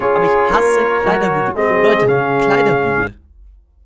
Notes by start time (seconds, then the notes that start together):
0.00 C#4 F4 G#4 C#5
0.49 A#3 A#4
1.04 F#3 F#4
1.55 G#3 C4 G#4 D#5
1.68 F#3
1.81 G#3
2.07 C#3 C#4 F5